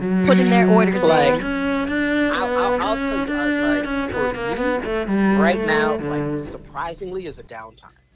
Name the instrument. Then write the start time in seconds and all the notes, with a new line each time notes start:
cello
0.00 F#3
0.92 B3
1.41 C#4
1.87 D4
2.34 B3
2.82 C#4
3.27 D4
3.84 C#4
4.12 B3
4.34 A#3
4.56 B3
4.85 A3
5.06 G3
5.52 A3
5.99 D3